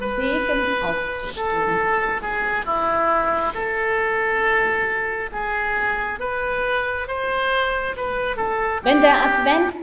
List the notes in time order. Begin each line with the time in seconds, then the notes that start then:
0.00 B4
1.36 A4
2.21 G#4
2.65 E4
3.54 A4
5.31 G#4
6.19 B4
7.07 C5
7.96 B4
8.36 A4
8.83 G4